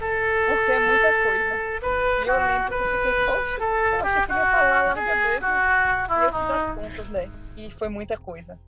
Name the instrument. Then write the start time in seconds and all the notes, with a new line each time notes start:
oboe
0.00 A4
1.82 B4
2.26 F#4
2.70 B4
3.59 A4
4.03 G4
4.28 F#4
4.95 G#4
5.41 F#4
6.08 E4
6.31 D#4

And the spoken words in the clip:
Porque é muita coisa. E eu lembro que eu fiquei, poxa, eu achei que ele ia falar larga mesmo. E eu fiz as contas, né? E foi muita coisa.